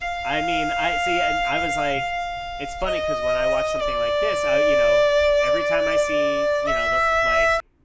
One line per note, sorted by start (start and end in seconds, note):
0.00 2.85 F5
2.85 3.81 D#5
3.81 6.66 D5
6.66 7.60 E5